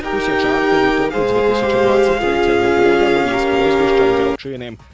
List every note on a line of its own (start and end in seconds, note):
0.00 1.09 D#4
0.00 1.11 G4
0.00 1.12 A#4
0.00 1.10 G5
1.10 2.22 G#3
1.10 1.62 G#4
1.10 2.19 C5
1.10 4.36 F5
1.62 2.17 G4
2.19 4.36 C#4
2.19 3.27 F4
2.19 3.28 G#4
3.27 4.36 G4
3.27 4.36 A#4